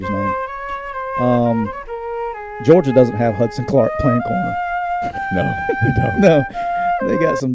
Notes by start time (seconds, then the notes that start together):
0.01 C5
0.47 C#5
0.93 C5
1.44 A#4
1.64 C5
1.72 C#5
1.87 A#4
2.33 G#4
3.73 D#5
4.19 F5
5.12 G5
6.52 F5
6.99 C5